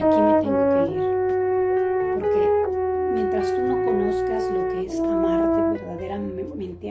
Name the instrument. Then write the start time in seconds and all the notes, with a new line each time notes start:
horn
0.00 D#4
0.43 C#4
0.87 F#4
2.20 G#4
2.64 F#4
4.88 E4